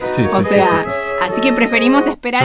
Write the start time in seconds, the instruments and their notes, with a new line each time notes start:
0.00 tuba B3, trombone D#4, horn F#4, trumpet B4
0.22 tuba A#3, trumpet C#5
0.41 tuba G#3, trombone G#4, horn B4, trumpet D#5
0.84 tuba C#4, horn C#5, trumpet E5
1.27 tuba F#3, trombone A4, trumpet D#5
1.69 tuba G#3, trombone G#4, horn C5
1.93 trombone F#4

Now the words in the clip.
Sí, sí, o sea, sí, sí. así que preferimos esperar.